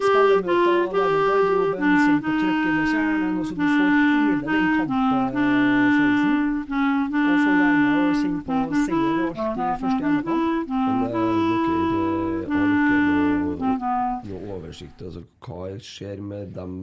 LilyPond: \new Staff \with { instrumentName = "clarinet" } { \time 4/4 \tempo 4 = 135 g'4 f'4 g'2 | d'4 dis'2. | d'2 dis'4 c'4 | d'2. cis'4 |
d'2. c'8 d'8 | e'4 a8 b8 c'8 d'8 e'4 | c'4 e'2. | d'2~ d'8 c'8 b4 | }